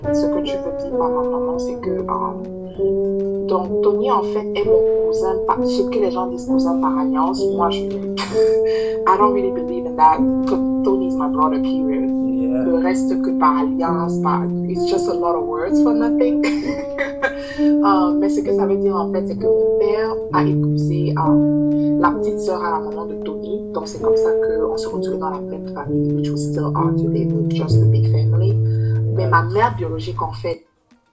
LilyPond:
\new Staff \with { instrumentName = "tuba" } { \time 4/4 \tempo 4 = 65 d'8 cis'8 b4 fis4 g4 | gis4 a4 b4 c'4 | g4 a4 b4 c'4~ | c'2. f4 |
f'4 d'4 cis'4 d'4 | g4 a4 d4 d'4 | gis2 a4 fis4 | d4 e4 a,2 | }